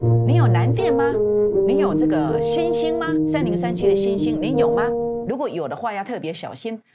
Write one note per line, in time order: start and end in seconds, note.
0.01 0.77 A#2
0.77 1.12 A#3
1.12 1.50 G#3
1.53 1.90 G3
1.90 2.28 D#3
2.29 3.04 A#3
3.04 3.40 D#3
3.40 3.78 F3
3.81 4.17 G3
4.17 4.53 D#3
4.53 5.29 A#3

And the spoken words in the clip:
你有南电吗？你有这个星星吗？三零三七的星星，你有吗？如果有的话，要特别小心。